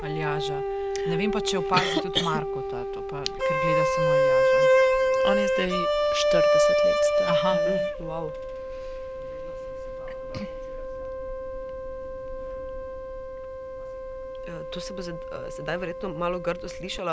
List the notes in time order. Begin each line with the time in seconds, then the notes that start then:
0.00 G4
3.39 C5
5.69 D5
7.93 C5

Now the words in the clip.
Aljaža. Ne vem pa, če opazi tudi Marko, ta, to, pa, ker gleda samo Aljaža. on je zdaj 40 let star. Aha. Wow. Eh, To se bo eh, sedaj verjetno malo grdo slišalo,